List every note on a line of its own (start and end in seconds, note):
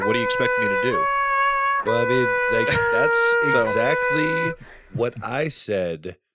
0.00 0.90 B4
0.90 1.81 C#5
1.86 2.74 B4
2.74 3.64 A#4
3.65 4.56 B4